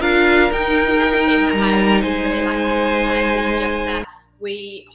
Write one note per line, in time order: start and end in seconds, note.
0.00 0.51 D4
0.00 0.51 F4
0.00 2.01 A#4
0.00 0.51 F5
0.52 1.52 D#4
0.52 4.04 D#4
0.52 1.50 G5
1.50 2.03 G3
1.50 2.01 A#5
2.01 4.04 G#3
2.01 4.03 C5
2.01 4.03 G#5